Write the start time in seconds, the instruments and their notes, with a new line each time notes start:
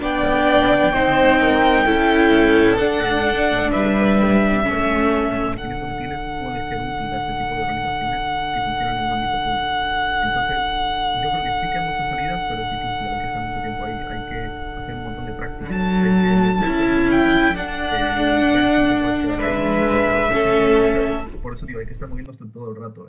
0.00 cello B3, viola D4, violin D5 G5
0.93 cello C4, viola D#4, violin C5
1.40 violin A#4
1.85 cello C#4, viola E4, violin A4
2.77 cello D4, viola D4, violin F#5
3.71 cello G3, violin B4 E5
4.62 cello A3, viola C#4, violin A4
5.55 cello D3, viola D4, violin F#5
15.69 cello F#3, violin A5
16.62 cello C#4, viola E4
17.11 violin G5
17.54 cello D4, viola D4, violin F#5
19.38 cello G#3, violin B4 E5
20.30 cello A3, viola C#4, violin A4